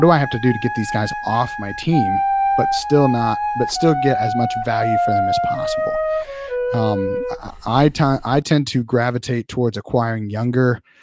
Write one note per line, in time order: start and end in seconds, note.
0.00 1.85 G#5
1.91 2.78 G5
2.78 3.70 G#5
3.73 4.65 F#5
4.66 5.54 F5
5.54 6.23 D#5
6.25 6.48 C#5
6.48 7.40 B4